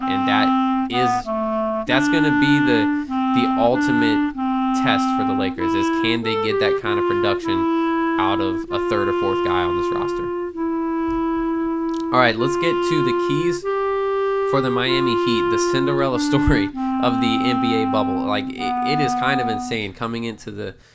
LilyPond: \new Staff \with { instrumentName = "clarinet" } { \time 4/4 \tempo 4 = 97 c'4. b8 a4 d'4~ | d'4 c'4 d'4 c'4~ | c'4 e'4 a'8 g'8 f'4 | e'2 f'2~ |
f'4 e'2. | f'2 g'2 | f'2 d'4 c'4~ | c'2 b2 | }